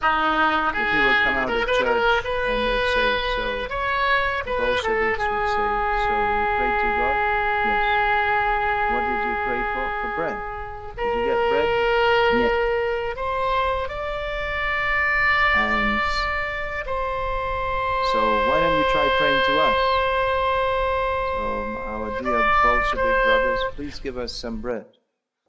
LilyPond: \new Staff \with { instrumentName = "oboe" } { \time 4/4 \tempo 4 = 81 dis'4 gis'4 ais'16 b'16 ais'8 b'4~ | b'4 cis''4 b'8 a'8 gis'4~ | gis'1~ | gis'2~ gis'8. ais'4~ ais'16~ |
ais'4.~ ais'16 c''4 d''4~ d''16~ | d''2~ d''8. c''4~ c''16~ | c''1~ | c''2 d''4 c''4 | }